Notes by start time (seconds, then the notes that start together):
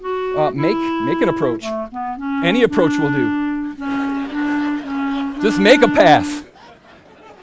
0.00 F#4
0.55 E4
1.60 A3
1.91 B3
2.17 C#4
2.68 D4
3.76 C#4
4.30 D4
4.82 C#4
5.35 D4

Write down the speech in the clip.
uh, make, make an approach. Any approach will do. Just make a pass.